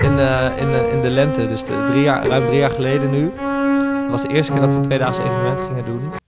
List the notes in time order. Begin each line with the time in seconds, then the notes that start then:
0.03 C#4
0.30 C4
0.58 A#3
1.12 C4
1.69 C#4
2.26 A#3
2.82 C4
3.36 C#4
4.49 C#3
5.05 F#3